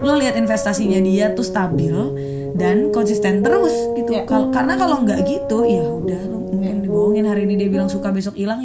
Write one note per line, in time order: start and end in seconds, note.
0.00 0.83 C#4
0.84 1.70 F#3
1.71 2.56 C#3
2.57 3.41 G#3
3.41 4.27 A#3
4.29 5.14 C4
5.15 5.58 C#4
5.58 6.00 A#3
6.02 6.87 F#3
6.87 7.72 G#3
7.72 8.14 C#4